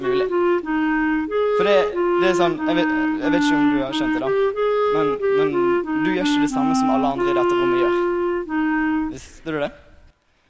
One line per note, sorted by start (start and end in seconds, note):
0.00 0.28 F#4
0.28 0.60 F4
0.62 1.27 D#4
1.27 1.92 G#4
1.92 2.54 F4
2.54 3.19 D#4
3.19 3.84 D4
3.87 4.20 D#4
4.23 4.53 G4
4.53 5.18 G#4
5.19 5.50 G4
5.50 5.83 F4
5.83 6.15 D#4
6.17 6.48 D4
6.48 7.13 C4
7.15 8.45 F4
8.45 9.10 D#4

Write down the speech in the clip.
mulig. For det, det er sånn jeg vet, jeg vet, ikke om du har skjønt det, da. Men, men du gjør ikke det samme som alle andre i dette rommet gjør. Visste du det?